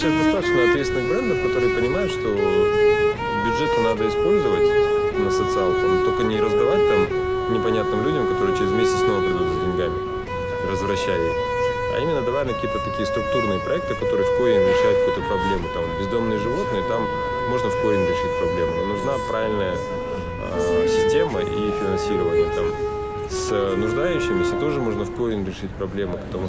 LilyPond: \new Staff \with { instrumentName = "violin" } { \time 4/4 \tempo 4 = 76 dis'8 f'8 fis'2 gis'4 | ais'4 gis'4. fis'4. | gis'4 fis'2.~ | fis'4 b'2~ b'8. cis''16~ |
cis''4.~ cis''16 b'4. ais'8 b'16~ | b'1~ | b'2 a'4 gis'4~ | gis'4. fis'8 f'2 | }